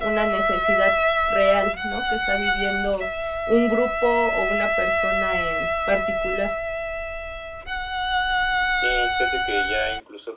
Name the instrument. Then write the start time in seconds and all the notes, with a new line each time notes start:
violin
0.00 E5
1.76 F#5
3.00 E5
7.65 F#5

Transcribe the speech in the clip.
una necesidad real, ¿no? Que está viviendo un grupo o una persona en particular. Sí, fíjate que ya incluso